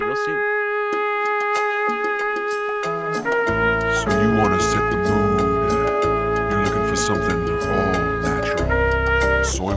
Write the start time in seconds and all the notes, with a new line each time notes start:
0.00 G#4
3.24 A#4
4.07 G#4
8.68 A#4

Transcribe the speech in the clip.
real soon. So you want to set the mood. You're looking for something all natural. Soy